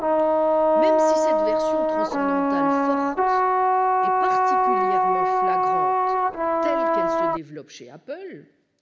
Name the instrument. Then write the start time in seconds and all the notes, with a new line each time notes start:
trombone
0.00 D#4
2.12 C#4
3.16 F#4
6.33 E4